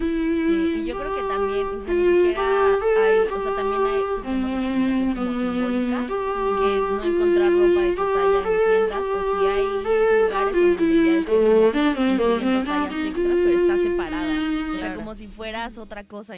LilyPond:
\new Staff \with { instrumentName = "viola" } { \time 4/4 \tempo 4 = 128 e'2 g'2 | f'4 g'4 a'4 g'4~ | g'4 c'2 b4~ | b4 g'2 f'4~ |
f'4 g'4 a'4 g'4~ | g'4 a'4 g'8 f'8 e'4 | a4 d'8 c'8 ais8 c'8 d'8 dis'8 | f'2 dis'2 | }